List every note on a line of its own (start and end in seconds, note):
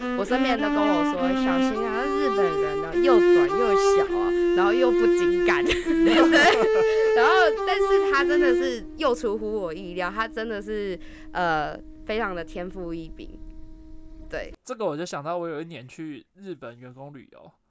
0.00 0.26 B3
0.29 0.58 C4
0.58 1.16 D4
1.18 1.73 C4
1.73 2.90 G4
2.93 3.48 F4
3.48 4.06 G4
4.08 5.83 F4
5.85 6.42 E4
6.42 7.56 A4
7.56 8.15 G4
8.17 8.72 F4
8.72 14.54 D#4